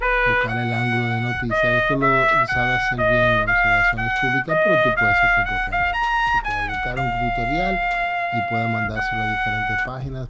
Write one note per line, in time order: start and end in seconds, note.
0.00 0.48 B4
0.48 1.47 F#5
1.49 1.99 D#5
2.01 2.47 E5
2.47 2.97 F#5
2.97 3.47 D#5
3.47 3.96 F5
3.96 4.46 F#5
4.48 4.96 D#5
4.96 5.45 F5
5.45 5.70 F#5
5.71 5.93 F5
5.93 6.42 A#5
6.43 6.68 G#5
6.69 6.93 F#5
6.96 8.94 F5
8.94 9.88 F#5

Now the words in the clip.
buscar el ángulo de noticia. Esto lo, sabe hacer bien las relaciones públicas, pero tú puedes hacer tu propia nota. Tú puedes buscar un tutorial y puedes mandárselo a diferentes páginas,